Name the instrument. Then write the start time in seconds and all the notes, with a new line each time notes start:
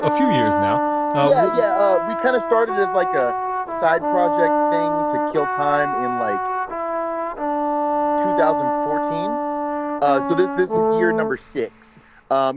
trombone
0.00 D4
1.35 E4
2.67 F#4
3.67 E4
4.00 D4
5.35 F#4
6.69 E4
7.37 D4
10.03 C#4
10.67 A3